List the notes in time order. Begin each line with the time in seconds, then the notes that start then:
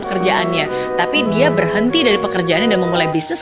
0.00 A#3 F#4 C#5 F#5
0.33 E5
0.64 B3 B4 D#5
1.25 E3 G#4 E5
1.87 A#3 F#4 C#5
2.50 B3 B4 D#5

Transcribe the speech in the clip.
pekerjaannya, tapi dia berhenti dari pekerjaannya dan memulai bisnis